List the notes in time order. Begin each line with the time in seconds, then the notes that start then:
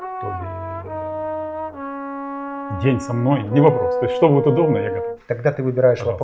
0.00 F#4
0.41 E4
0.85 D#4
1.72 C#4
3.47 B3
4.30 A#3